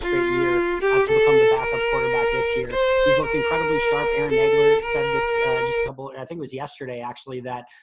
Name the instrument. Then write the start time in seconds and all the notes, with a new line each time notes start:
violin
0.02 F4
0.80 G4
1.07 A4
1.58 A#4
2.71 C5
3.21 A#4
4.29 A4
4.81 A#4